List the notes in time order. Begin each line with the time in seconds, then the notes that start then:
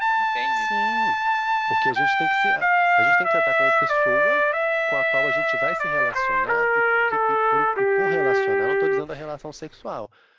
0.00 A5
1.94 G5
2.60 F5
3.24 E5
3.89 D5
4.53 E5
5.79 D5
6.14 C5
6.47 A#4
7.11 A4
7.76 G4